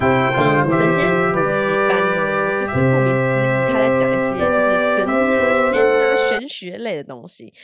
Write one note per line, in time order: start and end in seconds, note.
0.00 0.32 C3
0.00 0.33 E4
0.00 1.32 C5
0.00 0.65 G5
0.33 0.64 D3
0.33 0.67 F4
0.64 0.98 E3
0.64 5.74 G4
0.70 1.35 E5
1.02 1.34 F3
1.32 2.69 G3
1.32 2.67 B4
1.32 2.67 D5
2.67 4.38 C5
2.67 4.36 E5
2.74 3.67 C3
3.67 4.35 C4
4.38 5.05 B3
4.38 5.05 D5
4.38 5.06 D5
5.05 5.38 C4
5.05 6.39 C5
5.05 5.73 E5
5.39 5.72 B3
5.73 6.39 A3
5.73 6.39 A4
5.73 6.39 F#5